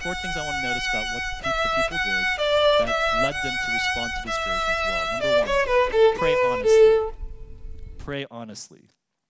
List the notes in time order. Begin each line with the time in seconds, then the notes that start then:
0.00 F#5
1.43 E5
1.91 F#5
2.38 D5
2.86 E5
3.31 F#5
4.26 E5
5.20 D5
5.46 C#5
5.66 B4
5.92 A4
6.17 B4
6.62 A4